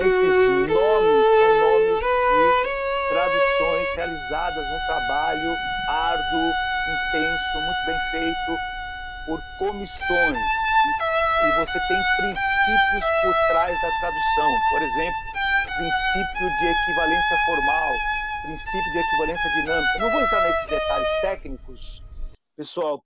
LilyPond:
\new Staff \with { instrumentName = "violin" } { \time 4/4 \tempo 4 = 90 fis'4 a'2 b'4 | cis''2 fis''2~ | fis''1~ | fis''2. g''8 a''8~ |
a''8 e''4 fis''4 g''4 e''8~ | e''8 a''2~ a''8 g''8 fis''8~ | fis''8 gis''2.~ gis''8 | a''4 gis''8 fis''8 e''4 dis''4 | }